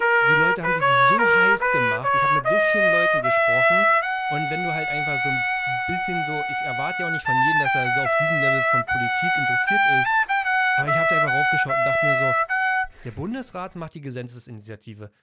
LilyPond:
\new Staff \with { instrumentName = "trumpet" } { \time 4/4 \tempo 4 = 149 ais'4. b'8 cis''4 ais'4 | b'4 cis''4 dis''2 | e''2 fis''2~ | fis''1~ |
fis''2 a''4 g''8 fis''8 | e''2 fis''2 | g''4 a''8 g''8 fis''4 e''4 | fis''4 e''2 fis''4 | }